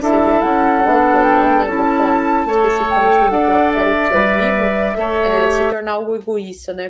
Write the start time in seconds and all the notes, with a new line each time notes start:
0.00 D4 E4 A4 E5
0.41 C#4 F#5
0.83 B3 D4
1.23 G5
1.64 C#4 E4 A5
2.45 A3 A4 C#5
2.90 G5
3.30 D4 D5 F#5
3.72 E5
4.10 G3 B4
4.93 A3 A4 C#5
5.31 G4